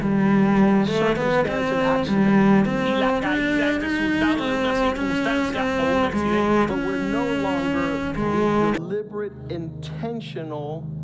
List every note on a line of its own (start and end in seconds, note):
0.00 0.87 G3
0.87 1.16 A3
1.16 1.45 B3
1.47 2.05 C4
2.07 2.65 G3
2.65 3.23 C4
3.23 3.80 D4
3.80 4.38 D#4
4.38 4.96 C4
4.96 5.53 C#4
5.53 6.11 C4
6.13 6.68 G#3
6.68 8.14 C#4
8.15 8.73 G#3